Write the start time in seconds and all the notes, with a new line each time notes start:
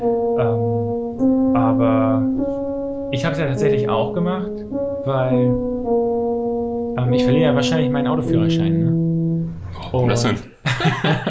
0.00 A#3
1.18 C4
2.37 C#4
3.55 G#3
4.71 C#4
5.29 B3
5.84 A#3
7.06 B3
8.25 E3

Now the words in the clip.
Ähm, aber ich habe es ja tatsächlich auch gemacht, weil ähm, ich verliere ja wahrscheinlich meinen Autoführerschein. Ne? Warum das denn?